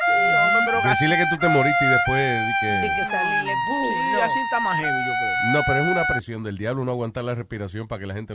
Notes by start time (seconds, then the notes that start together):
0.00 F5
0.67 G5
1.40 F5
2.05 G5
3.09 G#5
3.45 A#5
4.82 F#5